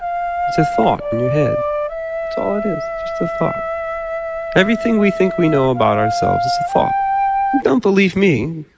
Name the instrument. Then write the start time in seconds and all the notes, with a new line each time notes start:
flute
0.00 F5
0.98 D5
1.88 E5
5.73 F5
6.67 G5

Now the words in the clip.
It's a thought in your head. That's all it is. It's just a thought. Everything we think we know about ourselves is a thought. Don't believe me.